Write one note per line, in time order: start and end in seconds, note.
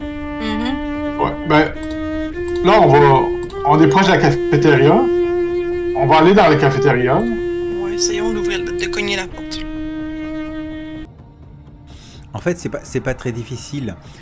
0.00 1.72 D4
1.74 2.32 D#4
2.33 3.50 F4
3.50 4.08 G4
4.08 6.39 F4
6.39 6.97 G4
6.97 9.30 F4
9.32 11.05 D#4